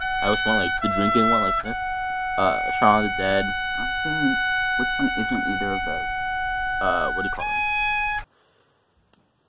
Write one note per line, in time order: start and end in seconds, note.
0.00 0.81 F#5
0.81 1.63 E5
1.64 7.38 F#5
7.38 8.20 G#5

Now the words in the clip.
I always want like the drinking one like this. Uh, Shaun of the Dead. I've seen. Which one isn't either of those? Uh, what do you call them?